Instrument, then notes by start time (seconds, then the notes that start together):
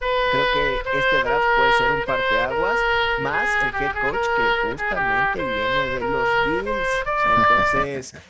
oboe
0.01 B4
0.85 C5
1.25 A#4
2.06 C5
2.49 A#4
3.31 G#4
3.72 G4
3.94 G#4
4.12 A#4
4.78 G#4
4.95 G4
5.38 C5
6.00 A#4
6.65 C5
7.05 D5